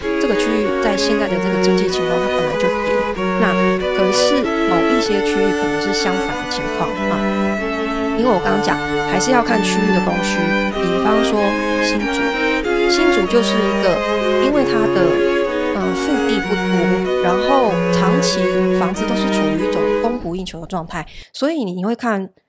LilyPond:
<<
  \new Staff \with { instrumentName = "violin" } { \time 4/4 \tempo 4 = 95 cis''2. dis''4 | b'4 cis''4 d''4 e''4 | fis''2. e''4~ | e''4 fis''2 a''4 |
g''4 dis''4 gis''4 g''4 | f''4 dis''2 cis''4~ | cis''4 fis''2 dis''4 | cis''2 dis''4 b'4 | }
  \new Staff \with { instrumentName = "violin" } { \time 4/4 gis'4 fis'8 gis'8 ais'4 b'4~ | b'4 ais'4 b'4 a'4~ | a'2 b'2 | a'1 |
b'4 g'4 c''4 ais'4 | gis'8 cis''4. c''4 gis'4~ | gis'4 fis'8 gis'8 ais'4 b'4~ | b'2 ais'4 gis'4 | }
  \new Staff \with { instrumentName = "viola" } { \time 4/4 e'8 dis'8 cis'4 fis'2 | gis'4 fis'2 e'4 | d'1 | cis'4 d'2.~ |
d'4 c'4 dis'4 cis'8 dis'8 | f'4 ais'4 gis'8 fis'8 f'4~ | f'8 dis'8 cis'4 fis'2 | gis'4 fis'4 dis'2 | }
  \new Staff \with { instrumentName = "cello" } { \time 4/4 cis'8 b8 ais8 gis8 fis4 b4 | gis4 fis4 b4 cis'4 | d'4. cis'8 b8 a8 g4 | a4 d2 fis4 |
g4 c'8 ais8 gis4 ais8 c'8 | cis'4 g4 gis4 cis4 | cis'8 b8 ais4 fis4 b4 | f4 fis4 g4 gis4 | }
>>